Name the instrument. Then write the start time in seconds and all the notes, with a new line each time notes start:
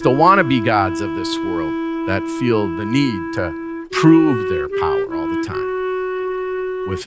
clarinet
0.00 E4
3.90 F#4
4.69 G4
5.07 E4
5.49 F#4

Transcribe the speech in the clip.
the wannabe gods of this world that feel the need to prove their power all the time with